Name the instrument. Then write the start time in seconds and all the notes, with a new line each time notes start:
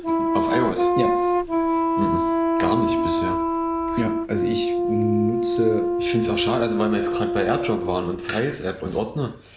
saxophone
0.00 E4
0.72 F4
1.44 E4
4.26 F4